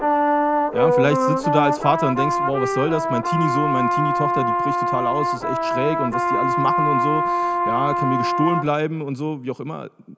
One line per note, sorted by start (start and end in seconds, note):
0.00 0.72 D4
0.73 1.07 B3
1.07 1.42 C4
1.42 1.78 D4
1.81 2.16 E4
2.16 2.52 F4
2.53 2.89 G4
2.89 3.23 E4
3.23 5.40 F4
5.42 6.12 E4
6.12 8.65 F4